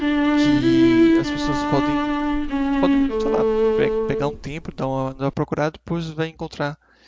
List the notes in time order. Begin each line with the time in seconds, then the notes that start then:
0.00 D4
0.62 E4
1.23 D4
2.49 C#4
3.09 A3